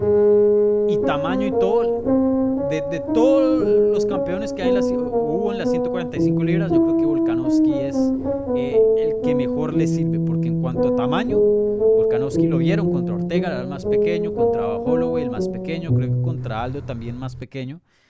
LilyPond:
\new Staff \with { instrumentName = "tuba" } { \time 4/4 \tempo 4 = 117 gis2 cis'8 c'8 ais4 | c'4 cis'4 dis'4 gis4 | cis'4 b4 ais4 b4 | e4 e'4. dis'8 cis'8 c'8 |
cis'8 b8 a4 b4 e4~ | e4 b4 gis4 a4 | e4 f4 fis4 gis4 | ais4 b4 fis4 b,4 | }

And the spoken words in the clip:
y tamaño y todo, de, todos los campeones que hay en las, hubo en las 145 libras, yo creo que Volkanovski es eh, el que mejor le sirve, porque en cuanto a tamaño, Volkanovski lo vieron contra Ortega, era el más pequeño, contra Holloway, el más pequeño, creo que contra Aldo también más pequeño.